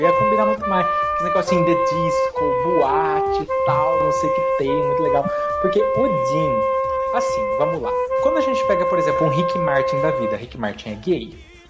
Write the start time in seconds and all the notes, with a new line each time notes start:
0.01 C5
0.60 D5
1.45 C5
2.33 B4
2.86 G4
3.47 C5
4.64 B4
5.21 D5
5.76 C5
7.80 B4
8.08 C5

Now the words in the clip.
Ia combinar muito mais. Esse negocinho de disco, boate e tal, não sei o que tem, muito legal. Porque o Dean, assim, vamos lá. Quando a gente pega, por exemplo, um Rick Martin da vida, Rick Martin é gay?